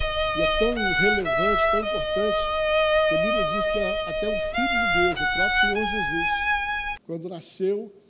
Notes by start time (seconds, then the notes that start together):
0.00 D#5
0.75 F#5
1.24 E5
1.82 D#5
4.53 F5
5.15 F#5
5.75 G#5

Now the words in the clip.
e é tão relevante, tão importante, que a Bíblia diz que até o Filho de Deus, o próprio Senhor Jesus, quando nasceu,